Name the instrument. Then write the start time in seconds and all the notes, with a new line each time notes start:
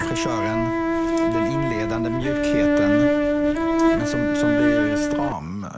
cello
0.00 E4
2.24 D4
3.54 E4
3.98 D4